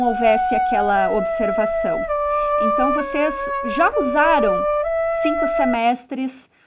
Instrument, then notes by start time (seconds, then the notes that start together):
flute
0.00 F#5
0.93 E5
2.08 D5
2.97 C#5
3.91 D5
4.83 E5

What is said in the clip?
houvesse aquela observação. Então, vocês já usaram cinco semestres